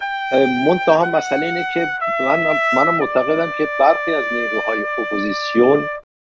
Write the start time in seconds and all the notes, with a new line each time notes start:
0.00 G5
1.01 F#5
2.00 E5
3.00 D5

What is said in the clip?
منتها مسئله اینه که من من معتقدم که برخی از نیروهای اپوزیسیون